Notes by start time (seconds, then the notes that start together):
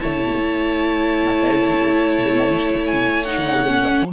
0.00 A3 E4 C#5 A5
2.86 G#5
3.24 D#4 F#5
3.66 C#4